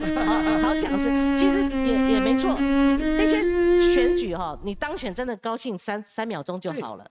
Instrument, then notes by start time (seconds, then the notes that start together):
viola
0.00 D#4
0.87 C#4
1.70 C4
2.56 C#4
2.98 D#4
3.41 F4